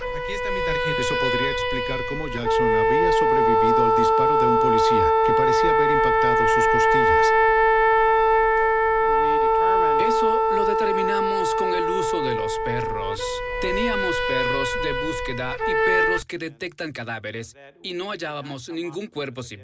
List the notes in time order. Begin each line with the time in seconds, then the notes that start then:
0.00 B4
2.42 A4
13.18 B4
15.58 A4